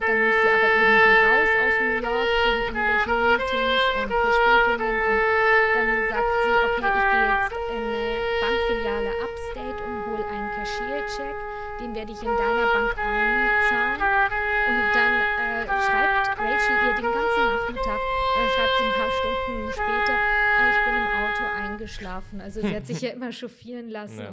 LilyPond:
\new Staff \with { instrumentName = "oboe" } { \time 4/4 \tempo 4 = 88 a'2. ais'4 | gis'8 ais'8 c''4 ais'4 a'4~ | a'4 ais'4 g'4 ais'4~ | ais'2 gis'2~ |
gis'2 ais'4 gis'4~ | gis'8 g'8 gis'2 g'4 | gis'4 ais'4 c''2~ | c''4 gis'2. | }